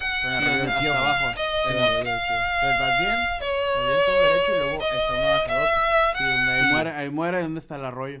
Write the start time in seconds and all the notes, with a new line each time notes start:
0.00 F#5
0.67 F5
1.36 D#5
2.04 F5
3.40 C#5
4.79 D#5
5.48 E5
6.14 F#5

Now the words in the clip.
con el Sí, arroyo del hasta Piojo. abajo. El arroyo del pío. Entonces vas bien, vas bien todo derecho y luego está una bajadota. Sí, donde ahí Y- muere, ahí muere donde está el arroyo.